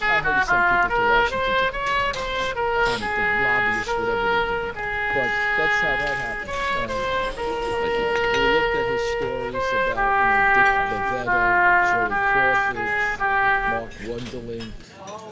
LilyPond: \new Staff \with { instrumentName = "oboe" } { \time 4/4 \tempo 4 = 139 gis'8 fis'8 f'4 ais'4 c''4 | cis''4 c''4 ais'4 gis'4~ | gis'4 ais'2 gis'4~ | gis'2. cis''4 |
c''4 ais'2.~ | ais'2 c''4 g'4~ | g'2 f'2 | g'4. gis'4 g'4. | }